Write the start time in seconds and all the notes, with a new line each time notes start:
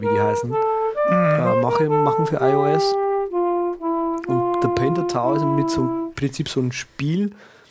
0.00 A#4
0.47 A4
0.94 D5
1.43 C5
1.66 A#4
1.86 A4
2.37 G4
3.28 F4
3.77 E4
4.23 F4
5.20 E4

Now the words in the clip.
wie die heißen, mhm. äh, machen, machen für iOS. Und The Painter Tower ist im so, Prinzip so ein Spiel,